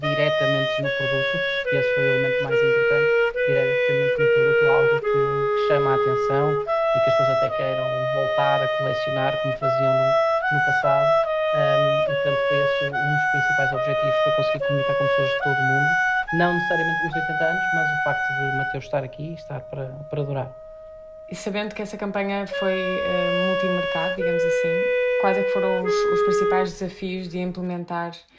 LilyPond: \new Staff \with { instrumentName = "clarinet" } { \time 4/4 \tempo 4 = 72 dis''4 cis''4 b'4 ais'4 | b'4 ais'4 gis'2 | e''4 dis''2~ dis''8 e''8~ | e''8 fis''8 e''8 dis''4 cis''4 fis''8~ |
fis''8 dis''4 cis''4 fis''4 gis''8~ | gis''8 fis''2 dis''4.~ | dis''2. cis''4~ | cis''4 b'2 gis'4 | }